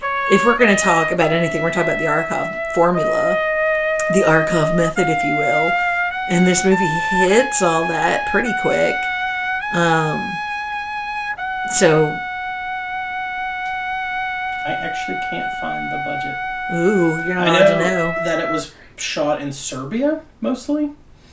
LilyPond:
\new Staff \with { instrumentName = "trumpet" } { \time 4/4 \tempo 4 = 103 cis''4 dis''4 e''2~ | e''4 dis''2.~ | dis''8 f''2 fis''4 a''8~ | a''8 gis''2 fis''4.~ |
fis''8 gis''2. fis''8~ | fis''1~ | fis''1~ | fis''2 e''2 | }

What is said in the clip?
if we're going to talk about anything, we're talking about the Arkoff formula, the Arkoff method, if you will. And this movie hits all that pretty quick. Um, so, I actually can't find the budget. ooh, you're not I allowed know, to know. that it was shot in Serbia mostly.